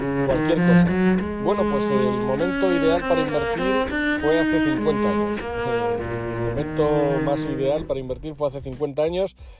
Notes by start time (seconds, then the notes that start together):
0.00 C#3
0.32 D#3
0.56 F3
0.88 F#3
1.19 G#3
2.39 C#4
2.99 C4
3.28 A#3
3.58 C4
3.90 D4
4.20 D#4
4.77 G#3
5.40 A#3
5.99 A#2
6.56 D#3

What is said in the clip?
cualquier cosa. Bueno, pues el momento ideal para invertir fue hace 50 años. el momento más ideal para invertir fue hace 50 años,